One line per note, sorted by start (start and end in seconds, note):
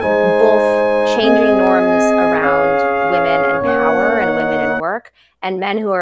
0.00 1.21 G#3
0.00 1.22 D#4
0.00 1.22 C5
0.00 2.40 G#5
1.21 2.41 C4
1.21 3.61 G#4
1.21 2.42 D#5
2.41 3.61 C#4
2.41 4.80 C#5
2.41 3.61 F5
3.61 4.80 A#3
3.61 4.21 C#4
3.61 4.80 F#5
4.21 4.80 D#4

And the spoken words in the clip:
both changing norms around women and power and women and work and men who are